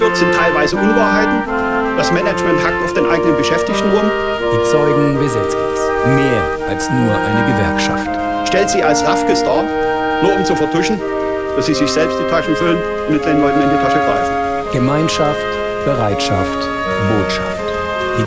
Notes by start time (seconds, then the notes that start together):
0.00 F3 F4 A4 C5
0.71 G3 D4 G4 A#4
1.44 A3 C4 F4 C5
1.83 G4
2.18 F3 F4 A4
2.93 A#3 A#4 D5
3.66 G3 G4 D#5
4.02 G#3
4.36 A#3 F4 D5
5.12 D#3 G4 D#5
5.86 G4
6.58 D#4 A#4 G5
6.97 F3
7.31 G3
8.04 G#3 C5 F5
8.77 A#3 D4 A#4
9.49 D#3 D#4 G5
10.96 D#4 G4 D#5
11.71 C4 C5
12.42 G#3 G#4
13.17 C#4 C#5 F5
14.64 G#3 C5 D#5
16.09 C#4 C#5 F5
16.45 D#5
16.83 F#3 A#4
17.57 G#3 G#4 C5
17.95 F#4